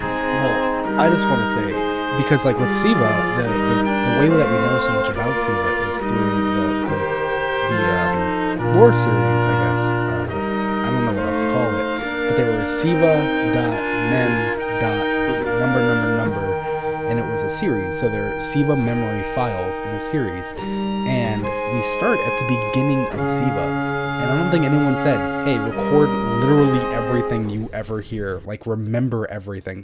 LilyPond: <<
  \new Staff \with { instrumentName = "oboe" } { \time 4/4 \tempo 4 = 70 gis'4 ais'4 c''4 d''4 | dis''8 g''8 f''4 d''4 dis''4 | c''2 ais'2 | dis''4 f''2 g''4 |
gis''4 g''4 f''4 g''4~ | g''1 | ais''4 gis''2 f''4~ | f''2 dis''2 | }
  \new Staff \with { instrumentName = "saxophone" } { \time 4/4 dis'2 gis'2 | ais'4 c''4 ais'2~ | ais'4 a'4 f'2 | ais'4 c''4 ais'2~ |
ais'1~ | ais'1~ | ais'4 c''2 gis'4~ | gis'2 ais'4 gis'4 | }
  \new Staff \with { instrumentName = "cello" } { \time 4/4 c'4 dis'2 f'4 | dis'8 d'8 c'4 f'4 dis'4 | g'4 f'8 dis'8 d'2 | dis'2 d'4 dis'4 |
f'4 dis'4 d'4 dis'4~ | dis'1~ | dis'2. cis'4~ | cis'2. c'4 | }
  \new Staff \with { instrumentName = "double bass" } { \time 4/4 gis4 g4 gis4 g8 f8 | g4 a4 ais4 g4 | dis4 f4 ais,2 | g4 a4 ais4 c'4 |
d'4 dis'4 ais4 dis4~ | dis2 dis'2 | g4 gis2 cis4~ | cis4 cis'4 g4 gis4 | }
>>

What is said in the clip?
Well, I just want to say because like with Siva, the the the way that we know so much about Siva is through the the the um, lore series, I guess. Uh, I don't know what else to call it, but they were Siva dot mem dot mm-hmm. number number number and it was a series. So they're Siva memory files in a series. And we start at the beginning of Siva. And I don't think anyone said, hey, record literally everything you ever hear. Like, remember everything.